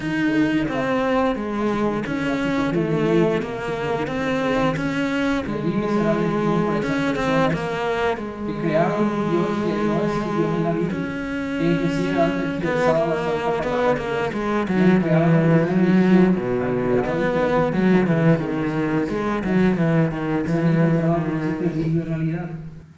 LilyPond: \new Staff \with { instrumentName = "cello" } { \time 4/4 \tempo 4 = 88 dis'4 c'4 gis4 cis'4 | a4 ais4 c'4 cis'4 | gis2 cis'8 c'8 ais4 | gis1 |
cis'2~ cis'8 b8 ais4 | b8 ais8 gis8 fis8 e4 fis4 | b,4 b4 fis8 e8 dis4 | gis8 fis8 e8 dis8 e4 dis4 | }